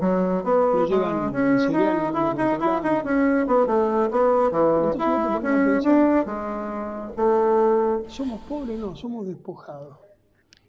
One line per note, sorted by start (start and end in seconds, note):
0.00 0.43 F#3
0.43 0.87 B3
0.90 1.31 G#3
1.31 1.71 C#4
1.71 2.13 D#4
2.13 2.34 E4
2.37 2.58 D#4
2.60 2.81 E4
2.82 3.04 D#4
3.04 3.46 C#4
3.46 3.66 B3
3.66 4.09 A3
4.11 4.51 B3
4.51 4.94 E3
4.98 5.41 E4
5.42 5.82 C#4
5.82 6.26 D4
6.26 7.12 G#3
7.16 8.02 A3